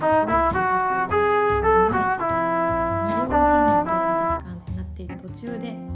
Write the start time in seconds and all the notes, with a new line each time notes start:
0.01 D#4
0.27 E4
0.54 F#4
1.10 G#4
1.63 A4
1.92 F#4
2.19 E4
3.31 D4
3.85 E4